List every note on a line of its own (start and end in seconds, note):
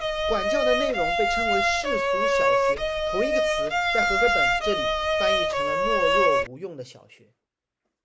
0.00 0.92 D#5
0.93 1.83 F5
1.83 2.76 C#5
2.77 3.70 D#5
3.70 4.60 F5
4.60 5.52 D#5
5.52 6.44 C#5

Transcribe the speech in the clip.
管教的内容被称为世俗小学。同一个词在和合本这里翻译成了懦弱无用的小学。